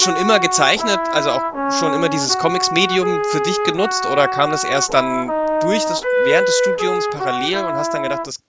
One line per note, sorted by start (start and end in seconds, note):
0.00 0.75 F#4
0.78 1.53 E4
1.53 2.28 C#4
2.28 3.01 F#4
3.01 3.76 G#4
3.76 4.89 F#4
4.92 5.26 E4
5.26 6.01 D#4
6.02 6.77 B4
6.78 7.15 G#4
7.19 7.52 F#4
7.52 8.27 E4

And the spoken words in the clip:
schon immer gezeichnet, also auch schon immer dieses Comics-Medium für dich genutzt oder kam das erst dann durch das, während des Studiums parallel und hast dann gedacht, das